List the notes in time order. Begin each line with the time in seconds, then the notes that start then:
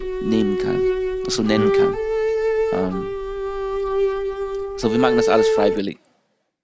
0.00 F#4
1.45 G4
1.93 A4
2.90 G4
4.81 A4